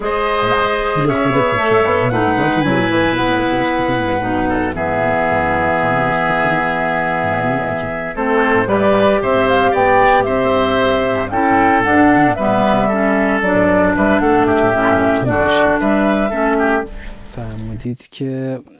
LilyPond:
<<
  \new Staff \with { instrumentName = "flute" } { \time 4/4 \tempo 4 = 114 dis''2 e''2 | fis''4 gis''4 fis''2~ | fis''4 e''2.~ | e''2.~ e''8 c''8~ |
c''8 d''4 e''8 f''8 g''4 e''8~ | e''4. g''4 fis''4 e''8~ | e''4. d''4 e''8 fis''8 e''8~ | e''4 d''4 e''2 | }
  \new Staff \with { instrumentName = "oboe" } { \time 4/4 c''2 cis''2 | b'1~ | b'8 a'8 gis'2.~ | gis'2.~ gis'8 a'8~ |
a'8 b'4 c''4 d''4 c''8~ | c''4. a'2 b'8~ | b'8 a'2 b'8 a'8 g'8~ | g'4 fis'4 b'4 a'8 g'8 | }
  \new Staff \with { instrumentName = "clarinet" } { \time 4/4 gis'2. a'4 | dis'4 e'2. | dis'4 b2.~ | b2.~ b8 c'8~ |
c'8 g'2.~ g'8~ | g'4. e'4 d'4 b8~ | b8 cis'4 d'2~ d'8 | cis'4 d'2 cis'4 | }
  \new Staff \with { instrumentName = "bassoon" } { \time 4/4 gis2 cis'8 b8 a8 b8 | a8 gis8 fis8 e8 b2 | b,4 e2.~ | e2.~ e8 a8~ |
a8 g4 c'4 b4 c'8~ | c'4. cis'4 d'4 g8~ | g4. fis4 g8 a4 | a,4 d4 g4 a4 | }
>>